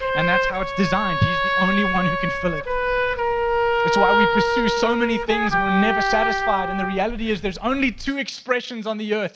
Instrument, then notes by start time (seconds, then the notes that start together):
oboe
0.00 C5
0.53 C#5
2.65 B4
3.17 A#4
5.27 G#4
5.50 G4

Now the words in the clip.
And that's how it's designed. He's the only one who can fill it. It's why we pursue so many things and we're never satisfied. And the reality is, there's only two expressions on the earth.